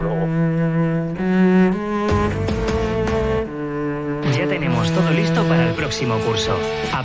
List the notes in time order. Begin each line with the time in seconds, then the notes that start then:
0.00 E3
1.18 F#3
1.73 G#3
2.33 A3
3.46 D3
4.62 E3
5.74 A3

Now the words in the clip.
luego. Ya tenemos todo listo para el próximo curso. A